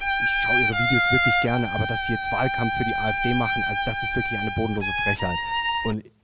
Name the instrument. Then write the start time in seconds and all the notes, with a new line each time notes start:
violin
0.00 G5
0.72 F5
1.46 G5
4.80 G#5
5.17 A#5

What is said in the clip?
ich schaue Ihre Videos wirklich gerne, aber dass Sie jetzt Wahlkampf für die AfD machen, also das ist wirklich eine bodenlose Frechheit. Und